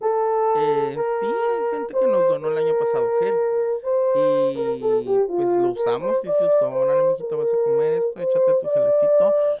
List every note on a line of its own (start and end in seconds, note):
0.01 0.95 A4
0.95 1.91 A#4
1.93 2.41 C5
2.41 3.83 A#4
3.83 4.55 C5
4.55 4.79 A#4
4.81 5.05 A4
5.06 5.28 G4
5.28 5.76 F4
5.76 6.00 A#4
6.00 6.24 C5
6.26 6.71 D5
6.71 7.19 C5
7.20 8.16 A#4
8.18 8.64 C5
8.64 9.59 D5